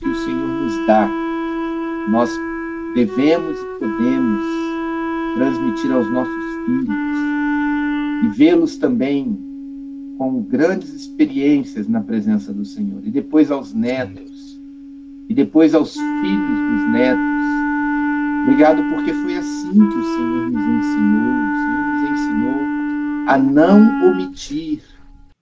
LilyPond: \new Staff \with { instrumentName = "clarinet" } { \time 4/4 \tempo 4 = 79 e'1 | fis'4 e'2.~ | e'4 d'2 cis'4~ | cis'1~ |
cis'1~ | cis'4 d'2.~ | d'2 e'4 d'4~ | d'2. cis'4 | }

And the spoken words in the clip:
que o Senhor nos dá, nós devemos e podemos transmitir aos nossos filhos e vê-los também com grandes experiências na presença do Senhor, e depois aos netos, e depois aos filhos dos netos. Obrigado, porque foi assim que o Senhor nos ensinou. O Senhor nos ensinou a não omitir